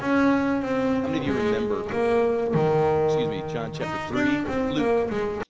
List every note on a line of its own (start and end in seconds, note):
0.00 0.62 C#4
0.62 1.26 C4
1.26 1.90 G#3
1.92 2.54 A#3
2.54 3.80 D#3
3.80 4.12 D#4
4.14 4.46 D4
4.48 4.77 C4
4.77 5.09 A#3
5.09 5.41 G#3